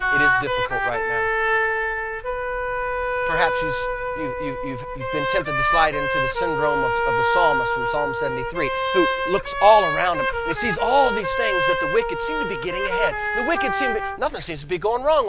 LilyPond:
\new Staff \with { instrumentName = "oboe" } { \time 4/4 \tempo 4 = 135 fis'4 b'8 g'8 a'2~ | a'4 b'2.~ | b'2.~ b'16 c''8.~ | c''16 d''4 c''4 ais'4.~ ais'16~ |
ais'2.~ ais'16 c''8.~ | c''4~ c''16 cis''4. c''8 ais'8 gis'16~ | gis'16 ais'4 c''4.~ c''16 ais'4~ | ais'8 c''8 ais'8 gis'4 g'4. | }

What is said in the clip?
it is difficult right now. Perhaps you you've, you've, you've, been tempted to slide into the syndrome of, of the psalmist from Psalm 73, who looks all around him and he sees all these things that the wicked seem to be getting ahead. The wicked seem to be, nothing seems to be going wrong